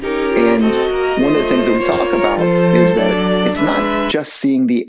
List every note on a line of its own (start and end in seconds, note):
0.00 0.59 C#4
0.00 0.30 D#4
0.00 0.59 G4
0.00 0.60 A#4
0.30 0.59 F4
0.59 0.89 C4
0.59 1.18 F#4
0.59 0.90 A4
0.59 1.78 D#5
0.90 1.16 A#3
0.90 1.20 A#4
1.16 1.75 A3
1.16 2.95 F4
1.16 2.09 C5
1.76 2.35 A#3
1.76 2.38 C#5
2.10 2.37 A#4
2.37 2.95 F3
2.37 3.55 A4
2.37 2.96 C5
2.95 3.54 F#3
2.95 4.12 D4
2.95 3.54 D5
3.54 4.12 G#3
3.54 4.12 B4
3.54 4.12 E5